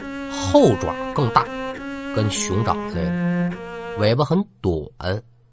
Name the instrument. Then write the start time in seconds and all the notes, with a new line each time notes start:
cello
0.00 C#4
0.59 C4
1.17 A#3
1.45 C4
1.77 C#4
2.34 G#3
2.93 F3
3.53 A#3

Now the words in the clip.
后爪更大，跟熊掌似的，尾巴很短。